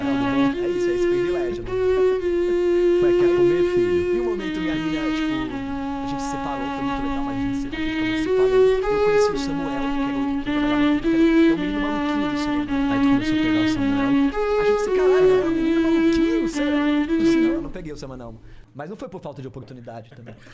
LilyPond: \new Staff \with { instrumentName = "viola" } { \time 4/4 \tempo 4 = 109 cis'4 f'2 fis'4 | f'1 | dis'2 cis'2~ | cis'2 dis'4 fis'4 |
gis'4 cis'2 d'4 | e'4 d'2 cis'4 | dis'4 cis'4 gis'4 fis'4 | e'2 d'4 e'4 | }